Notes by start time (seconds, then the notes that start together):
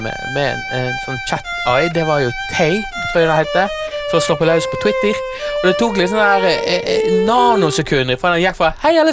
0.00 G5
1.43 F5
1.93 G5
2.91 F5
3.17 D#5
3.43 D5
3.65 D#5
3.90 D5
4.42 C5
5.39 D5
5.87 A#4
6.85 A4
7.35 G4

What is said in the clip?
med, med en, en, sånn chat-eye, det var jo Tay, tror jeg det heter, som slapp løs på Twitter. Og det tok litt sånne der, eh, eh nanosekunder fra den gikk fra 'Hei, alle